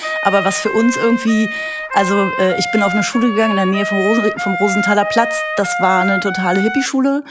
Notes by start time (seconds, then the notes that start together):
0.02 D#5
0.64 C5
1.26 D#5
1.89 C5
2.49 F5
3.12 C#5
3.73 D#5
4.36 F5
4.99 D#5
5.62 F5
6.24 F#5